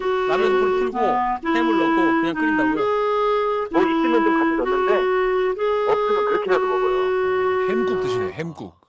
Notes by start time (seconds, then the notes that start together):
0.00 F#4
0.92 B3
1.42 E4
2.32 D#4
2.75 G#4
3.71 E4
4.62 F#4
5.55 G#4
6.45 F#4